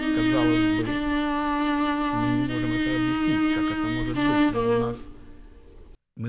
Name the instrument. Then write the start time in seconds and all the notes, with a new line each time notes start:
viola
0.00 D#4
0.86 D4
2.49 D#4
4.15 D4
4.53 A#3